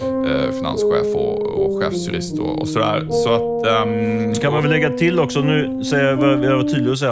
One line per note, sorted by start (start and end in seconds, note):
0.00 0.74 C4
0.74 1.51 G#3
1.55 1.91 G3
1.91 2.29 F3
2.29 3.06 D#3
3.09 4.61 A#3
4.61 5.38 B3
5.38 6.15 C4
6.15 6.92 D4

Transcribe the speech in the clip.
eh, finanschef och, och chefsjurist och, och sådär. Så att... Um, kan man väl lägga till också, nu säger jag, jag var tydlig och säga,